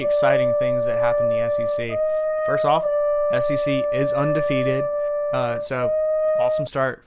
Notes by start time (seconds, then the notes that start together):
0.00 D5
1.89 D#5
2.83 D5
5.72 D#5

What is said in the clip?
exciting things that happened in the SEC. First off, SEC is undefeated. Uh, so awesome start